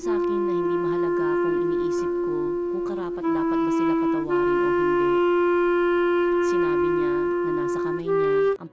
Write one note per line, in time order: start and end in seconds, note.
0.00 3.20 F4
3.20 4.26 E4
4.26 8.01 F4
8.03 8.56 G4